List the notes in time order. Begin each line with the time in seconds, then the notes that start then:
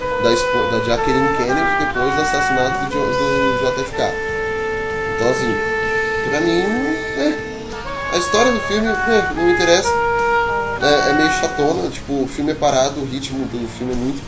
0.00 B4
0.96 A4
1.48 G4
1.93 F#4
2.90 B4
3.92 A4
7.85 C#5
8.84 F#4
9.35 G#4
9.83 A#4
10.80 F#4